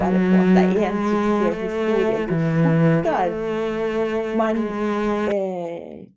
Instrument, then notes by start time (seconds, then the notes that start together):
cello
0.00 F#3
0.76 G#3
1.52 A3
2.29 E3
3.04 A3
4.54 G#3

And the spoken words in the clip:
bare på at det er en suksesshistorie. Jo fortere man eh,